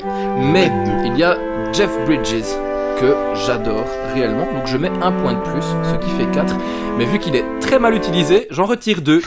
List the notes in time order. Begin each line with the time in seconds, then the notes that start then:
0.00 G3 G4 B4 G5
0.59 F4
1.20 A3 E4 A4 C5
2.39 B3 D4 G4 D5
3.58 C4 E5
4.80 F#3 A4 D5
5.44 E3
5.98 F#3 B3 E4
6.63 G#3
7.20 A3 C4 C5
7.79 D4 F#4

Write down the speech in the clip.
Mais il y a Jeff Bridges que j'adore réellement. Donc je mets un point de plus, ce qui fait 4. Mais vu qu'il est très mal utilisé, j'en retire 2.